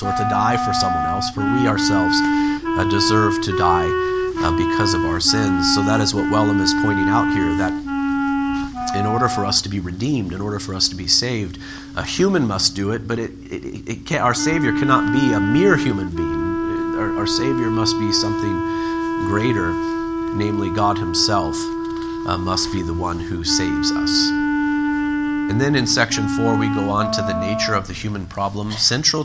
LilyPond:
\new Staff \with { instrumentName = "clarinet" } { \time 4/4 \tempo 4 = 69 b4. cis'8 d'4 e'4 | fis'4 e'4 cis'4 d'4~ | d'4 cis'4 b4 cis'4~ | cis'1~ |
cis'8 d'2 e'4.~ | e'1~ | e'2. d'4~ | d'2 cis'4 a4 | }